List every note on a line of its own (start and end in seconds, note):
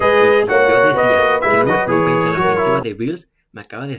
0.00 0.46 G#3
0.00 0.47 G#4
0.00 0.47 B4
0.00 0.47 D#5
0.48 0.94 A#3
0.48 1.41 F#4
0.48 0.95 C#5
0.48 0.95 F#5
0.94 1.18 B3
0.94 2.37 B4
0.94 1.41 D#5
1.18 1.41 A#3
1.41 1.66 G#3
1.41 1.65 E4
1.41 1.64 E5
1.65 1.87 F#3
1.65 1.87 F#4
1.65 1.89 D#5
1.87 2.35 E3
1.87 2.34 G#4
1.87 2.83 C#5
2.35 2.83 F#3
2.35 2.57 F#4
2.35 2.83 A#4
2.57 2.81 E4